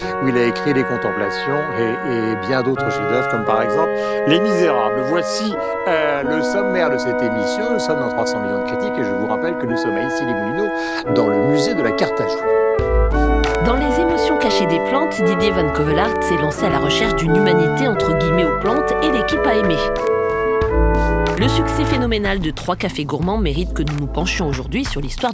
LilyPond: <<
  \new Staff \with { instrumentName = "trumpet" } { \time 4/4 \tempo 4 = 87 cis''1 | f''4 dis''2. | e''4 fis''2.~ | fis''2 gis''2 |
e''2. fis''4~ | fis''4 e''2 d''4 | e''4 fis''4 e''4 d''4~ | d''4 cis''4 b'4 a'4 | }
  \new Staff \with { instrumentName = "horn" } { \time 4/4 ais'1 | cis''4 c''2. | ais'4 b'2.~ | b'1 |
gis'4 a'4 cis''8 b'8 a'4 | b'2 a'2 | g'4 a'4 b'4 a'4 | b'4. a'4 gis'8 e'4 | }
  \new Staff \with { instrumentName = "trombone" } { \time 4/4 fis'1 | gis'1 | e'4 dis'2.~ | dis'2 e'2 |
b4 cis'8 e'8 a'8 g'8 fis'8 e'8 | d'2 cis'4 d'4 | cis'4 a4 e'4 fis'4 | e'2 d'4 cis'4 | }
  \new Staff \with { instrumentName = "tuba" } { \time 4/4 fis1 | cis4 gis2. | cis'4 b2.~ | b2 e'2 |
d'4 cis'4 a4 d'8 cis'8 | b8 a8 g4 a4 fis4 | e4 d4 g4 fis4 | gis4 a4 e4 a,4 | }
>>